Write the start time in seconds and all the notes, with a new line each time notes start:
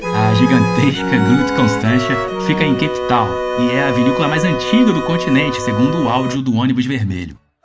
0.00 F3 G#4 B4 G#5
0.93 F#3 C#4 A#4 F#5
1.36 G#3 B4
1.84 A#3 F#4 C#5 E5
2.27 F#3 A#4 D#5
2.77 B3 B4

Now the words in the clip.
A gigantesca Gruta Constantia fica em Cape Town e é a vinícola mais antiga do continente, segundo o áudio do ônibus vermelho.